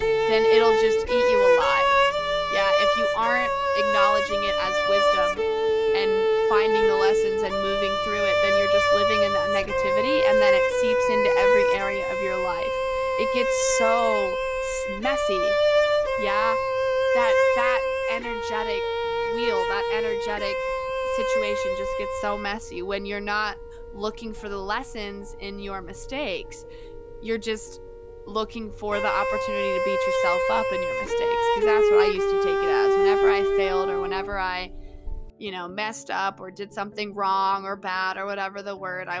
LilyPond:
\new Staff \with { instrumentName = "violin" } { \time 4/4 \tempo 4 = 56 a'4 b'8 cis''8 d''4 cis''4 | d''4 a'2 d''4~ | d''4 c''4 b'4 c''4~ | c''2 d''4 c''4~ |
c''4 ais'2 c''4~ | c''4 ais'2.~ | ais'2. c''4~ | c''4 ais'8 gis'8 g'2 | }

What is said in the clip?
then it'll just eat you alive. Yeah, if you aren't acknowledging it as wisdom and finding the lessons and moving through it, then you're just living in that negativity and then it seeps into every area of your life. It gets so messy. Yeah, that that energetic wheel, that energetic situation just gets so messy when you're not looking for the lessons in your mistakes. You're just looking for the opportunity to beat yourself up in your mistakes because that's what I used to take it as. Whenever I failed or whenever I, you know, messed up or did something wrong or bad or whatever the word, I